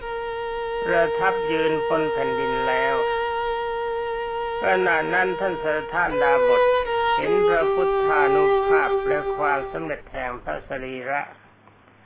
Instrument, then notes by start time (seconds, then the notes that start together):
violin
0.00 A#4
6.10 B4
6.85 A#4
7.25 G#4
7.59 G4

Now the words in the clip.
ประทับยืนบนแผ่นดินแล้วขณะนั้นท่านสรทดาบทเห็นพระพุทธานุภาพและความสำเร็จแห่งพระสรีระ